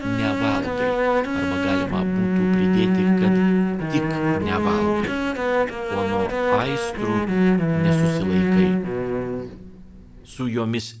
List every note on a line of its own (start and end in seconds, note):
0.00 0.63 C#4
0.63 1.24 B3
1.24 1.87 C#4
1.90 3.79 F#3
3.79 4.41 D#3
4.41 5.04 G#3
5.07 5.35 C#4
5.35 5.67 B3
5.69 6.30 A#3
6.30 6.61 B3
6.62 6.94 A#3
6.96 7.27 G#3
7.27 7.58 F#3
7.58 8.21 E3
8.21 8.83 F#3
8.83 9.47 B2